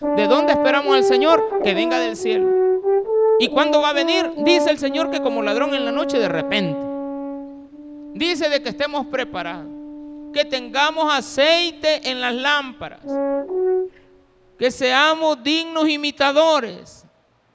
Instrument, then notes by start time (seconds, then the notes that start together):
horn
0.01 D4
0.84 G4
1.29 A4
1.50 G4
1.63 F#4
1.74 E4
2.18 F#4
2.82 G4
3.04 A4
3.50 D4
3.92 E4
4.35 D4
4.78 C#4
7.72 D4
13.03 C#4
13.47 F#4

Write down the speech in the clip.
¿De dónde esperamos al Señor? Que venga del cielo. ¿Y cuándo va a venir? Dice el Señor que como ladrón en la noche de repente. Dice de que estemos preparados, que tengamos aceite en las lámparas, que seamos dignos imitadores.